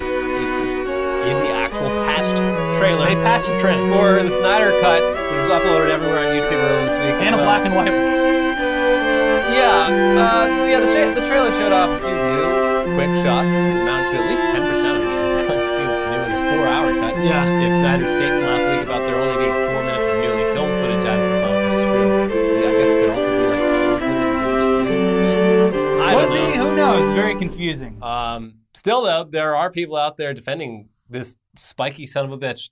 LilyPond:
<<
  \new Staff \with { instrumentName = "violin" } { \time 4/4 \tempo 4 = 70 b'4 cis''4 dis''4 cis''4~ | cis''4 d''4 e''4 fis''4 | g''1~ | g''2 e''4 a''4~ |
a''2 g''2 | a''4 g''8 f''8 e''2 | d''2 c''4 d''4 | e''4 d''4 c''4 b'4 | }
  \new Staff \with { instrumentName = "violin" } { \time 4/4 fis'2 b'2 | ais'4 b'4 cis''4 d''4~ | d''4 c''4 b'8 c''8 d''8 b'8 | c''4 d''4 c''2~ |
c''4 d''2 c''4~ | c''4 b'4 c''2~ | c''4 b'4 a'4 g'8 f'8 | e'8 g'8 a'4 g'8 fis'8 g'4 | }
  \new Staff \with { instrumentName = "viola" } { \time 4/4 dis'4 cis'4 gis'2 | fis'2 g'4 a'4 | d'4 e'4 d'4 g'8 f'8 | e'4 d'4 g'4 f'4~ |
f'2. e'4 | f'2 g'4 a'4~ | a'4 g'4 e'4 d'4 | c'4. a8 d'2 | }
  \new Staff \with { instrumentName = "cello" } { \time 4/4 b4 ais4 gis8 fis8 e4 | fis4 b4 e'4 d'8 c'8 | b4 c'4 b8 a8 b8 g8 | c'8 a8 b4 c'4 f4 |
f'8 e'8 d'8 c'8 ais4 c'4 | f4 d'4 c'4 a4 | fis4 g4 a4 b4 | c'4 fis4 d4 g4 | }
>>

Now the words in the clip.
it, it's in the actual patched trailer they patched the trailer. for the Snyder Cut, which was uploaded everywhere on YouTube earlier this week. as and a well. black and white one. Yeah. Uh, so yeah, the sh- the trailer showed off a few new quick shots that amounted to at least 10% of what you're going to see that's new in the four-hour cut. Yeah. if Snyder's statement last week about there only being four minutes of newly filmed footage added to the final cut is true. I mean, I guess it could also be like old footage that didn't get used, but I Could don't know. be. Who knows? It's very confusing. Um, still, though, there are people out there defending this spiky son of a bitch